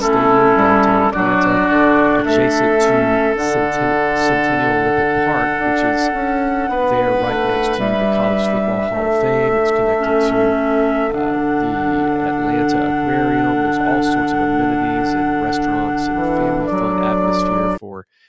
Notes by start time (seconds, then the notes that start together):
0.00 A3 C#4 E4 A4
0.56 G3
1.11 F#3 D4 F#4 D5
1.69 D3
2.24 A3 A4 E5
2.79 C#4
3.34 D3 D4 F#5
5.58 D4
6.13 C#4
6.68 B3 B4
7.27 A3
7.78 G3 E5
8.90 A3 A4
9.99 C#4
11.10 D3 D4 F#5
16.14 E3
16.66 F#3 D5